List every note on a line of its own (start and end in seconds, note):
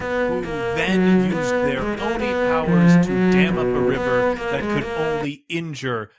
0.00 0.43 B3
0.44 0.87 A#3
0.87 1.31 F#3
1.32 1.76 B3
1.79 1.98 G#3
1.98 2.19 A#3
2.19 2.63 B3
2.66 3.06 F3
3.06 3.50 F#3
3.51 3.95 B2
3.95 4.37 B3
4.37 4.59 A#3
4.60 4.81 G#3
4.81 5.25 A#3